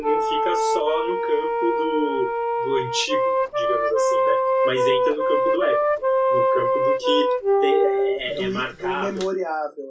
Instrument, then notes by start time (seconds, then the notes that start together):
saxophone
0.00 A4
0.83 A#4
3.07 C5
3.52 D5
3.92 C5
4.72 B4
5.16 C5
5.57 D5
6.00 C5
7.00 B4
7.40 G4